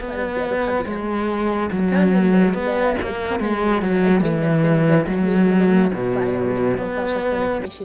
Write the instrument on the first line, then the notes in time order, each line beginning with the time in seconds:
cello
0.00 B3
0.85 G#3
1.71 F#3
2.53 B3
3.02 A#3
3.40 G#3
3.81 F#3
4.21 E3
5.06 F#3
5.93 B2
6.77 B3